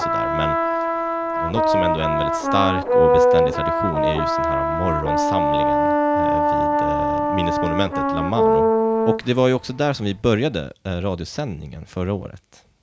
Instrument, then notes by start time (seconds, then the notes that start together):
trombone
0.00 E4
1.55 D#4
1.98 E4
2.41 C#4
2.86 B3
3.52 E4
3.94 D#4
4.17 E4
5.06 D4
7.90 C#4
8.32 A3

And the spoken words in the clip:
sådär, men något som ändå är en väldigt stark och beständig tradition är just den här morgonsamlingen eh, vid eh, minnesmonumentet La Mano. Och det var ju också där som vi började eh, radiosändningen förra året.